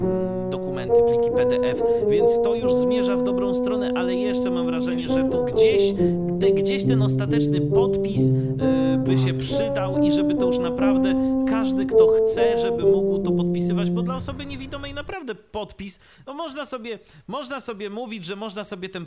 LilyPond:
\new Staff \with { instrumentName = "tuba" } { \time 4/4 \tempo 4 = 136 fis2 ais4 b4 | ais8 gis8 ais4 b2~ | b2.~ b8 c'8 | b8 a8 g8 f4 g4 c8~ |
c8 d4 g4 c4 c'8~ | c'8 c4 cis'4 d'4 b8~ | b8 c'2~ c'8 a4 | ais4 g4 f2 | }